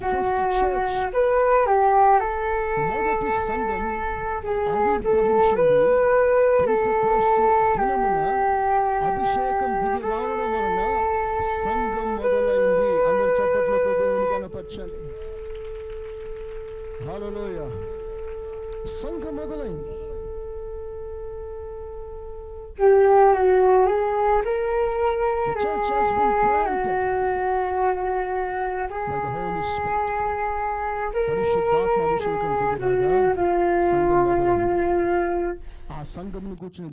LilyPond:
\new Staff \with { instrumentName = "flute" } { \time 4/4 \tempo 4 = 54 fis'4 b'8 g'8 a'2 | gis'8 a'8 b'4 a'4 g'4~ | g'4 a'2 b'4~ | b'4 a'2.~ |
a'1~ | a'8 g'8 fis'8 gis'8 ais'4 gis'4 | fis'2 gis'2 | ais'4 gis'8 fis'8 f'2 | }